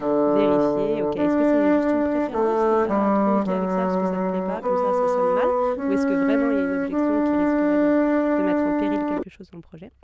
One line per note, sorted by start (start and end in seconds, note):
0.00 1.15 D3
1.15 2.31 D4
2.32 2.88 A3
2.88 3.45 G3
3.45 4.60 F#3
4.62 5.76 B3
5.76 6.90 C#4
6.90 9.21 D4